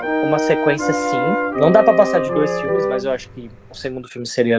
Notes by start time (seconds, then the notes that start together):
0.00 D#4 A#4 G5
0.77 D4 F4 B4 F5
1.51 C4 G4 C5 D#5
2.27 F3 G#4 D5
2.65 G3 G4 B4